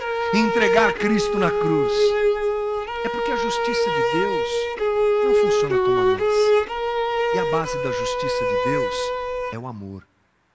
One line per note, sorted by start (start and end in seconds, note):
0.00 0.95 A#4
0.97 2.86 G#4
2.86 4.77 A#4
4.78 5.70 G#4
5.70 6.17 F#4
6.19 6.66 G#4
6.68 7.63 A#4
7.63 9.53 B4